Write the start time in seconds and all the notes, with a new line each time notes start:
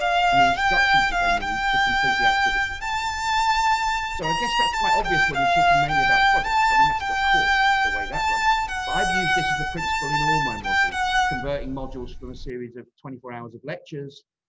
0.00 F5
0.56 G5
1.11 F5
1.41 G5
2.80 A5
4.23 A#5
4.73 A5
5.04 G5
5.34 F5
5.88 G5
6.44 A5
7.00 G5
8.12 A5
8.68 F#5
9.76 A5
10.64 G5
10.91 F#5